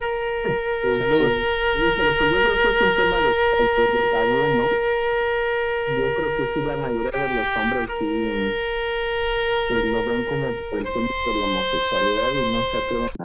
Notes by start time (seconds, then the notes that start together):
0.00 A#4
7.12 G4
7.88 A#4
10.84 C5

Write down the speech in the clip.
Salud. Este, híjole, pues yo creo que es un tema de, de- de tabú, ¿no? Yo creo que sí, la mayoría de los hombres sí mm, pues lo ven como por el tema de la homosexualidad y no se atreven a